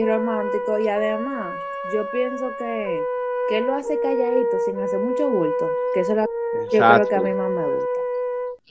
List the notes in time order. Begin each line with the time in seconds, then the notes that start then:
0.00 B4
0.94 C#5
2.85 B4
3.84 A#4
4.74 B4
6.21 A#4
6.67 B4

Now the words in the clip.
sí, romántico. Y además, yo pienso que, que él lo hace calladito, sin hacer mucho bulto. Que eso es lo que yo creo que a mí más me gusta.